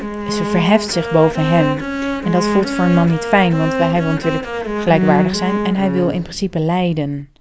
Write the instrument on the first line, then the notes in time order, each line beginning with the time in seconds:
cello
0.00 G#3
0.91 A#3
1.34 C4
1.79 C#4
2.23 G#3
2.64 C#4
3.08 A#3
3.51 C4
3.98 C#4
4.21 C4
4.43 A#3
4.65 G#3
4.89 F#3
5.32 G#3
5.77 C#3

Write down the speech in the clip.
ze verheft zich boven hem. En dat voelt voor een man niet fijn, want hij wil natuurlijk gelijkwaardig zijn en hij wil in principe leiden.